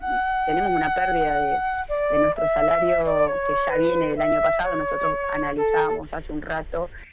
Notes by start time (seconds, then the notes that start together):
0.00 F#5
1.88 D5
2.36 E5
3.05 D5
3.27 C#5
3.69 B4
4.16 E5
4.63 C#5
5.57 A4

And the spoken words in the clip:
tenemos una pérdida de, de nuestro salario que ya viene del año pasado. Nosotros analizábamos hace un rato